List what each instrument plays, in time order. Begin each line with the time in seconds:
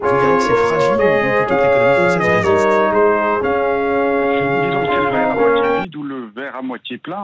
0.00 tuba C#4, trombone F4, horn G#4, trumpet C#5
0.22 tuba C4
0.48 tuba A#3, horn A#4
0.73 horn C#5
0.96 tuba G#3, trombone G#4, trumpet D#5
1.22 horn C5
1.46 tuba C#4, horn C#5, trumpet F5
1.96 tuba F3
2.19 horn B4, trumpet D#5
2.42 tuba G3, trombone D#4, horn A#4, trumpet C#5
2.90 tuba G#3, horn G#4, trumpet C5
3.40 trombone C#4, tuba C#4, trumpet F5
4.39 tuba C#3
4.88 tuba C#4, trombone F4
5.11 tuba C4, trombone D#4
5.32 tuba A#3, trombone C#4, horn A#4
5.63 trumpet G5